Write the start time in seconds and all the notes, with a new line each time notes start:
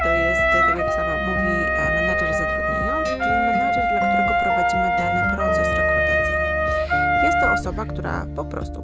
0.00 E5
0.77 D#5
3.19 F5
5.38 D#5
6.89 F5